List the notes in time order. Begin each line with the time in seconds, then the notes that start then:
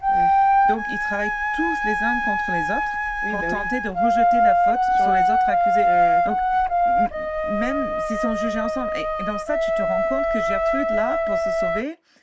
0.00 G5
0.75 G#5
3.93 F5
4.72 F#5
5.50 F5
6.28 F#5
6.68 F5
7.10 D#5
9.46 E5